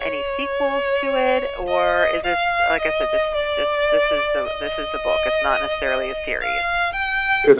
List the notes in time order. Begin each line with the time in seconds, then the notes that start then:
0.00 C#5
1.67 D#5
2.23 F5
2.78 D#5
3.34 D5
4.44 D#5
6.41 F5
6.92 G5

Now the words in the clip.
any sequels to it, or is this, like I said, just just this is the this is the book? It's not necessarily a series. It